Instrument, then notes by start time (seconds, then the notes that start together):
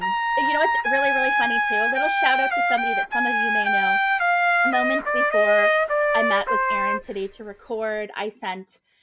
trumpet
0.00 A#5
0.83 G#5
1.94 G5
2.51 F5
2.77 G5
3.10 G#5
3.64 G5
4.20 F5
4.72 D#5
5.05 D5
5.30 D#5
5.89 D5
6.46 C5